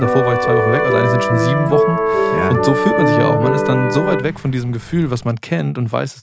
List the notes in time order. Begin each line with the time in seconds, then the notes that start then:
0.00 B3 F#4 B4 D5
0.45 A3
0.86 G3 E4
1.30 E3
1.69 A3 A4 C#5
2.13 G3
2.53 F#3 D4 D5
2.97 D3
3.42 G3 B4
3.82 G4